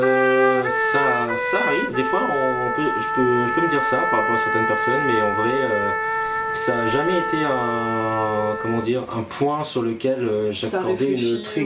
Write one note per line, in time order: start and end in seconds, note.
0.01 0.63 G4
0.63 1.27 A4
1.28 1.92 B4
1.93 8.92 A4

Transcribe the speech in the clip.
ça, ça arrive, des fois, on peut, je, peux, je peux me dire ça par rapport à certaines personnes, mais en vrai ça n'a jamais été un comment dire un point sur lequel euh, j'accordais une très